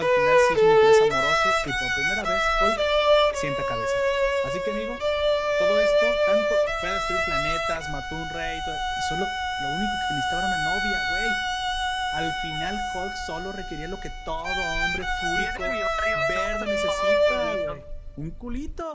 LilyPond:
\new Staff \with { instrumentName = "violin" } { \time 4/4 \tempo 4 = 108 b'4 a'4 e''4 fis''4 | e''4 d''4 cis''2~ | cis''4 d''2. | e''2 fis''2~ |
fis''1~ | fis''1~ | fis''2 g''4 fis''4 | e''2 d''2 | }